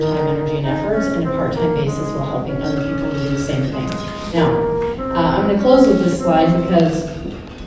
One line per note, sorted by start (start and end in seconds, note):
0.00 0.61 D#3
0.62 0.91 D#4
0.91 1.22 C#4
1.24 1.55 C4
1.55 1.85 A#3
1.85 2.45 G#3
2.45 3.69 C#4
3.71 4.32 G#3
4.34 4.96 A#3
4.96 5.56 C4
5.56 6.18 C#4
6.18 6.80 C4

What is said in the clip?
time, energy, and efforts in a part-time basis while helping other people do the same thing. Now, uh, I'm going to close with this slide because